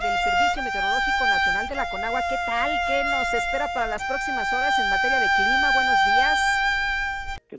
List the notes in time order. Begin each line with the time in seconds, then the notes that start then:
0.00 F5
0.56 G5
1.73 F5
3.98 G5